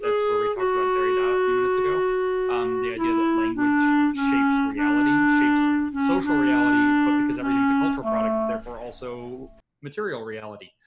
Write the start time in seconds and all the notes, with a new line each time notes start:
0.00 G#4
0.56 F#4
2.96 E4
3.54 D4
4.13 C#4
4.75 D4
5.91 C#4
6.23 D4
7.39 C#4
8.01 A3